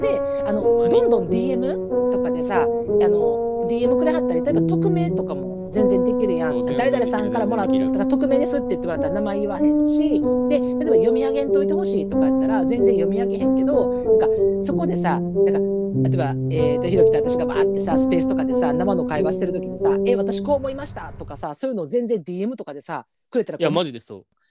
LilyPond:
\new Staff \with { instrumentName = "tuba" } { \time 4/4 \tempo 4 = 94 cis'4 ais4 fis4 b4 | ais8 gis8 ais4 b4 e4 | fis4 b2. | c'4 b4 cis'4 d'4 |
b4 a4 g4 c'4 | g4 c'8 b8 a8 g8 f4 | g4 c4 b8 a8 b8 g8 | c'4 b4 fis4 g4 | }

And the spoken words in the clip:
であのどんどん DM とかでさあの DM くれはったり例えば匿名とかも全然できるやん。誰々さんからもらったとか匿名ですって言ってもらったら名前言わへんしで例えば読み上げんといてほしいとかやったら全然読み上げへんけどなんかそこでさなんか 例えば、えー、とひろきと私がバーってさスペースとかでさ生の会話してる時にさ「え私こう思いました」とかさそういうのを全然 DM とかでさくれたらいやマジでそう。